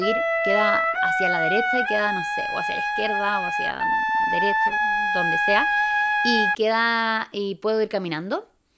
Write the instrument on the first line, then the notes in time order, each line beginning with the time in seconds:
trumpet
0.00 E5
0.94 F#5
1.85 G#5
3.78 A5
4.70 G#5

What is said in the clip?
ir queda hacia la derecha y queda, no sé, o hacia la izquierda o hacia derecho, donde sea, y queda y puedo ir caminando